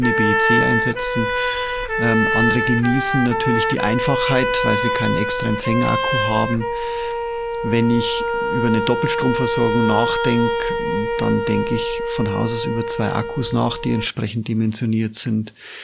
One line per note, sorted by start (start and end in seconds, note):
0.02 0.95 A4
0.95 1.88 B4
1.88 2.82 A4
2.82 3.29 G4
3.29 3.76 A4
3.76 5.62 B4
5.62 6.56 C5
6.59 14.06 A#4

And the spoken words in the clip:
eine BEC einsetzen. Ähm, andere genießen natürlich die Einfachheit, weil sie keinen extra Empfängerakku haben. Wenn ich über eine Doppelstromversorgung nachdenke, dann denke ich von Haus aus über zwei Akkus nach, die entsprechend dimensioniert sind.